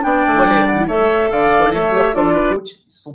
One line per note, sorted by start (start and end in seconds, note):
0.00 0.25 B3
0.00 0.85 D4
0.00 0.87 D5
0.00 0.66 G5
0.27 0.46 A3
0.46 0.87 G3
0.66 0.87 F#5
0.87 1.30 A3
0.87 1.92 A4
0.87 1.29 C#5
0.87 1.30 E5
1.30 1.73 D3
1.30 1.74 D5
1.30 1.73 F5
1.73 2.14 A3
1.73 2.15 C#5
1.73 2.14 E5
1.92 2.13 G4
2.13 2.56 D4
2.13 2.55 F4
2.13 2.33 A4
2.13 2.56 D5
2.33 2.54 B4